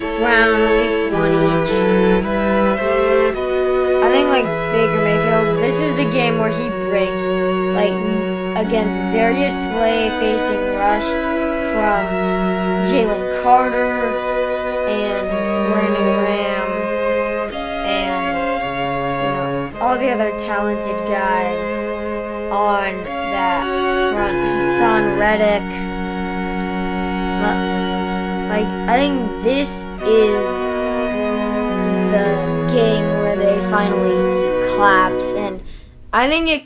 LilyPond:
<<
  \new Staff \with { instrumentName = "violin" } { \time 4/4 \tempo 4 = 54 cis''4 b'4 e''4 dis''4 | e''4 cis''2~ cis''8. fis''16~ | fis''4.~ fis''16 e''2 dis''16~ | dis''2.~ dis''8. f''16~ |
f''4.~ f''16 dis''2~ dis''16~ | dis''8. f''8 fis''8 gis''4 fis''4~ fis''16~ | fis''2. dis''4~ | dis''4 cis''4. b'4. | }
  \new Staff \with { instrumentName = "violin" } { \time 4/4 a'4 g'8 a'8 b'8 c''8 b'4~ | b'2 ais'2~ | ais'8. b'2 ais'4 b'16~ | b'4.~ b'16 cis''4 c''4 dis''16~ |
dis''16 cis''16 c''16 cis''4 c''2~ c''16~ | c''8. cis''4 b'4 ais'4~ ais'16~ | ais'2. fis'4 | gis'2 fis'2 | }
  \new Staff \with { instrumentName = "viola" } { \time 4/4 e'2~ e'8 g'8 fis'4 | gis'2 fis'4.~ fis'16 cis'16~ | cis'8. dis'4 e'4 fis'4~ fis'16~ | fis'4.~ fis'16 ais'4 gis'4~ gis'16~ |
gis'1~ | gis'4~ gis'16 fis'8 f'4 cis'4~ cis'16~ | cis'2. b4~ | b2 ais4 dis'4 | }
  \new Staff \with { instrumentName = "cello" } { \time 4/4 a4 e8 fis8 g8 a8 b4 | e2 fis2~ | fis8. b4 cis'4 fis4 b16~ | b4.~ b16 g4 gis4 cis'16~ |
cis'8. cis4 gis2~ gis16~ | gis8. cis'4 cis4 fis4~ fis16~ | fis2. b8 ais8 | gis8 fis8 e4 fis4 b,4 | }
>>